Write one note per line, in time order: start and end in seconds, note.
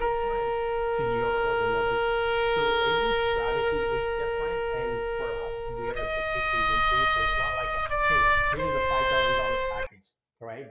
0.00 5.93 A#4
5.95 7.89 D#5
7.89 8.55 D5
8.57 9.87 C5